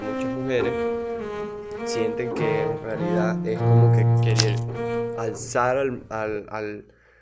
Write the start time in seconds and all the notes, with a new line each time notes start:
0.00 C4
0.62 A#3
1.20 G#3
1.78 A#3
2.39 D#3
2.98 F3
3.57 A#2
4.74 A#3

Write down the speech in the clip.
Muchas mujeres sienten que en realidad es como que querer alzar al, al, al,